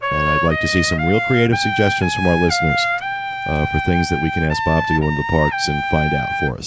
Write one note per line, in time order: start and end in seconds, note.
0.01 0.50 C#5
0.50 0.98 D#5
0.98 1.48 F5
1.51 2.01 G5
2.01 2.49 G#5
2.49 2.99 F5
3.00 4.50 G5
4.50 5.00 A5
5.01 5.51 A#5
5.51 6.51 G5